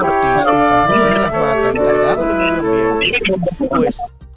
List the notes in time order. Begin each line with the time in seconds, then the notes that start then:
0.00 E4 G4 C#5 G5
0.43 D4 A4 D5 F5
0.87 G3 A#4 E5
1.30 A3 A4 C#5
1.53 G4
1.73 D3 F#4 A4 D5
2.14 G#3 E4 B4 E5
2.60 A3 A4 C#5